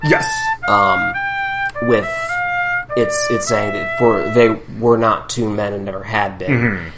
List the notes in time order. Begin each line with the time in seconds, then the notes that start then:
0.00 A5
0.62 F5
1.14 G5
1.74 D5
2.02 E5
2.28 F5
2.89 D5
3.45 E5